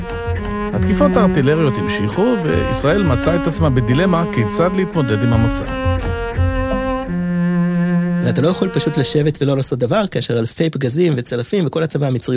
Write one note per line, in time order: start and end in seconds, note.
0.00 0.35 A#3
0.38 0.73 G#3
0.73 1.41 F#3
1.41 2.12 G#3
2.14 2.45 A#3
2.45 2.81 C4
2.85 3.52 C#4
3.52 4.93 G#3
4.94 5.65 C#4
5.65 6.00 C4
6.00 6.35 A#3
6.36 7.07 C4
7.07 8.48 F3
8.49 9.20 A#3